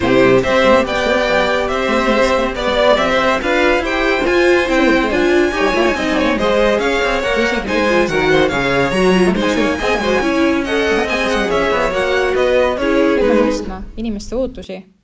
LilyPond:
<<
  \new Staff \with { instrumentName = "violin" } { \time 4/4 \tempo 4 = 141 c''4 e''4 g''2 | e''2 d''4 e''4 | f''4 g''4 gis''4 g''4 | gis''2. dis''4 |
f''4 fis''4 gis''4 fis''4 | f''4 ais''4 gis''2~ | gis''4 fis''4 gis''8 fis''8 e''4 | fis''4 dis''4 cis''4 b'4 | }
  \new Staff \with { instrumentName = "violin" } { \time 4/4 g'4 c''4 d''2 | c''2 d''4~ d''16 c''8. | b'4 c''2.~ | c''4 cis''4 dis''8 cis''8 c''4 |
cis''2 c''4 ais'8 c''8 | cis''2 c''8 cis''8 dis''8 c''8 | cis''4 dis''2 cis''4~ | cis''4 b'4 gis'2 | }
  \new Staff \with { instrumentName = "viola" } { \time 4/4 e'4 g'2.~ | g'1 | f'4 g'4 f'4 e'4 | f'4 g'8 f'8 dis'4 gis'4~ |
gis'4 ais'4 dis'8 f'8 fis'4 | gis'4 fis'8 f'8 dis'4 gis'8 fis'8 | e'4 a'4 gis'2 | fis'2 e'4 dis'4 | }
  \new Staff \with { instrumentName = "cello" } { \time 4/4 c4 c'4 b2 | c'2 b4 c'4 | d'4 e'4 f'4 c'4 | d'4 dis'8 e'16 dis'16 c'4 gis4 |
cis'8 c'8 ais4 gis4 dis4 | cis4 fis4 gis8 ais8 c'8 gis8 | cis'2 c'4 cis'8 b8 | ais4 b4 cis'4 gis4 | }
>>